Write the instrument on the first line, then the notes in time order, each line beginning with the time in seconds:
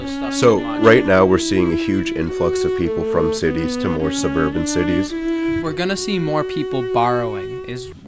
viola
0.00 C#4
0.57 D4
1.13 E4
2.26 F#4
2.84 A3
3.43 B3
3.99 C#4
4.53 D4
5.09 E4
5.64 F#4